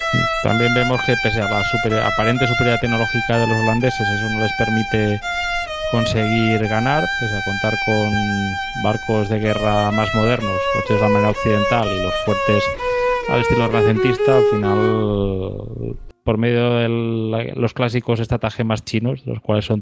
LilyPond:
\new Staff \with { instrumentName = "violin" } { \time 4/4 \tempo 4 = 127 e''4 f''4 g''4 f''4 | e''4 f''4 g''4 a''4 | g''2. f''4 | dis''4 f''4 g''2~ |
g''1 | dis''4 e''4 cis''4 b'4 | cis''4 dis''4 cis''4 b'4 | ais'4 gis'8 fis'8 gis'4 fis'4 | }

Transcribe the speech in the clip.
También vemos que pese a la super- aparente superioridad tecnológica de los holandeses, eso no les permite conseguir ganar, pese a contar con barcos de guerra más modernos, construidos de la manera occidental y los fuertes al estilo renacentista, al final, por medio de los clásicos estratagemas chinos, los cuales son